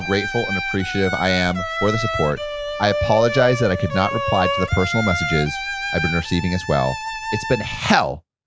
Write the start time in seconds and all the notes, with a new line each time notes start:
0.00 G5
0.79 F#5
1.54 E5
2.36 D5
3.90 C#5
4.68 F5
5.45 G5
6.24 A5